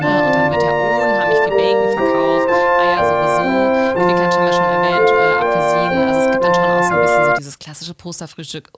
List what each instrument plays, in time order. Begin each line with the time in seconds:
0.00 tuba D4, trombone F4, horn D5, trumpet A5
0.23 tuba C4
0.51 tuba A#3, trumpet A#5
0.99 trumpet A5
1.27 tuba A3
1.49 tuba G3, trombone A#3, trumpet A#5
1.97 tuba E4, trombone G4, horn C5
2.47 tuba F4, trombone F4, trumpet A5
2.96 tuba A#3, horn D5, trumpet G5
3.42 tuba C4, trombone E4, horn C5
3.94 tuba F3, trombone F4, trumpet A5
4.91 tuba A3, trumpet F5
5.39 tuba A#3, horn D5, trumpet G5
5.88 tuba C4, trombone E4, horn C5
6.40 tuba F3, trombone F4, trumpet A5
6.90 tuba A#3, horn D5, trumpet F5